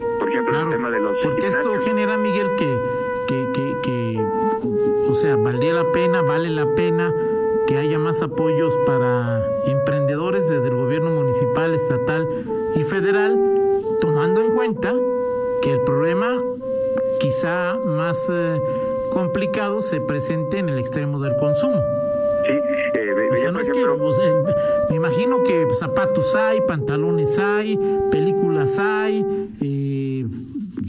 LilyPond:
\new Staff \with { instrumentName = "horn" } { \time 4/4 \tempo 4 = 65 ais'4 b'2.~ | b'8 a'8 gis'4 b'4 a'4~ | a'4 b'4 cis''4 b'4~ | b'4. a'8 g'4 a'4 |
b'2 c''2~ | c''2. d''4~ | d''4 c''8 b'8 c''8 d''8 b'4 | c''4 gis'4 g'2 | }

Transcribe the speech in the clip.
Por ejemplo, claro, el tema de los porque gimnasios. esto genera Miguel que que que que o sea, valdría la pena, vale la pena que haya más apoyos para emprendedores desde el gobierno municipal, estatal y federal, tomando en cuenta que el problema quizá más eh, complicado se presente en el extremo del consumo. Sí, eh, o sea, no es ejemplo... que, pues, eh, me imagino que zapatos hay, pantalones hay, películas hay, eh,